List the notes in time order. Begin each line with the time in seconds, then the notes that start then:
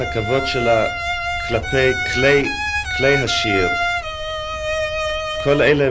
0.00 F5
1.62 F#5
2.44 G#5
2.84 F#5
3.27 F5
4.02 D#5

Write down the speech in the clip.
הכבוד שלה כלפי כלי, כלי השיר, כל אלה